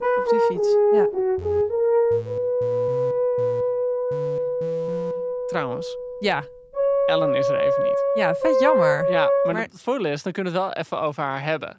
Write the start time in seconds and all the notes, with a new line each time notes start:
0.01 B4
0.26 A#4
0.56 G#4
1.13 F#4
1.41 G#4
1.69 A#4
2.25 B4
6.73 C#5
8.41 C5
8.97 C#5